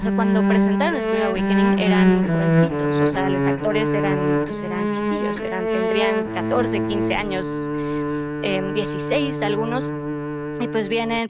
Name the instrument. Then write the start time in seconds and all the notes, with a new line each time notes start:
cello
0.00 G3
0.90 A3
1.38 G3
1.78 F#3
2.27 E3
2.69 D3
3.13 C#3
3.59 D3
4.47 G#3
5.38 A3
6.25 A2
7.16 D3